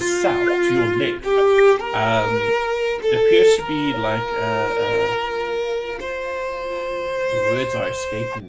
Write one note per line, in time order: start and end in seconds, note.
0.00 1.19 F4
1.23 1.79 G4
1.79 2.99 A#4
3.02 3.58 A4
3.58 5.98 A#4
6.00 8.40 C5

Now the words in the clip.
south, to your left, um, it appears to be like a, a the words are escaping